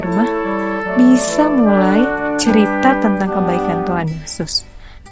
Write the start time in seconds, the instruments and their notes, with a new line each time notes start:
0.00 bassoon A3, clarinet E4, oboe A4, flute C#5
0.43 bassoon G3
0.83 bassoon F#3, clarinet A3, flute D5
1.25 bassoon E3
1.62 bassoon D3, clarinet D4, oboe G4
1.85 oboe F#4
2.44 bassoon G3, oboe G4, flute B4
3.22 bassoon G2, clarinet B3, oboe D4, flute G4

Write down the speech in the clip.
rumah bisa mulai cerita tentang kebaikan Tuhan Yesus.